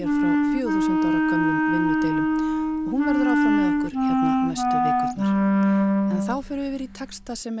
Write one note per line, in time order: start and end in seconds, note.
0.00 0.62 D4
0.62 2.95 D#4
2.95 3.89 D4
3.91 4.53 C4
4.53 5.13 B3
5.13 6.38 G3